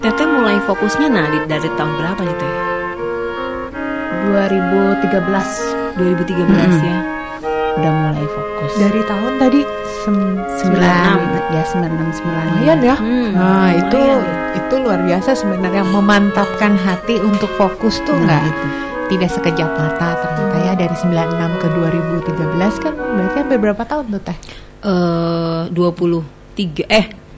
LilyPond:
<<
  \new Staff \with { instrumentName = "flute" } { \time 4/4 \tempo 4 = 81 ais'4. c''8 cis''4 c''4 | cis''4 dis''4 f''4 dis''4 | gis''2 g''4 dis''4~ | dis''2 f''4 g''4 |
gis''2 f''4 dis''4 | e''8 dis''8 cis''4 dis''2 | cis''2 fis''8 e''8 dis''4 | e''4 dis''4 cis''4 b'4 | }
  \new Staff \with { instrumentName = "oboe" } { \time 4/4 f'4 g'8 a'8 ais'4 a'4 | ais'4 gis'2.~ | gis'8 ais'8 c''8 cis''8 dis''8 cis''8 c''4~ | c''2 cis''2 |
c''2 gis'2~ | gis'4 cis''2 c''4 | gis'2 fis'2 | b'2 ais'4 fis'4 | }
  \new Staff \with { instrumentName = "clarinet" } { \time 4/4 cis'4 dis'4 f'2~ | f'4 dis'4 cis'4 c'8 cis'8 | dis'8 f'8 dis'4 ais'4 gis'4~ | gis'2. ais'4 |
dis'2 cis'4 dis'4 | cis'8 dis'8 e'4 a'4 gis'8 fis'8 | e'4. dis'8 cis'4 b4~ | b8 gis'8 fis'4. e'8 dis'4 | }
  \new Staff \with { instrumentName = "bassoon" } { \time 4/4 ais4 dis4 ais,4 f4 | ais8 c'8 cis'8 c'8 cis'4 gis8 ais8 | c'8 cis'8 dis'4 dis4 gis4~ | gis2 cis'4 ais4 |
gis2 cis'4 c'4 | cis'8 b8 a8 gis8 fis4 gis4 | cis4 cis'8 b8 ais4 b8 ais8 | gis8 e8 fis4 fis,4 b,4 | }
>>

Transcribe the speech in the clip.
Teteh mulai fokusnya nah di- dari tahun berapa nih, Teh? 2013 2013 ya. Udah mulai fokus. Dari tahun tadi sem sembilan ya sembilan enam sembilan. Lumayan ya. Hmm, nah lumayan itu nih. itu luar biasa sebenarnya memantapkan hati untuk fokus tuh Nah, nggak itu. tidak sekejap mata ternyata ya dari 96 ke 2013 kan berarti hampir berapa tahun tuh teh? Eh 23 eh